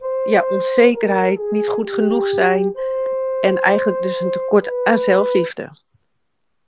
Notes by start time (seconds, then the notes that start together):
0.00 C5
0.93 A#4
1.36 G#4
1.82 G4
2.74 C5
4.59 B4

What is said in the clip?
ja, onzekerheid, niet goed genoeg zijn en eigenlijk dus een tekort aan zelfliefde.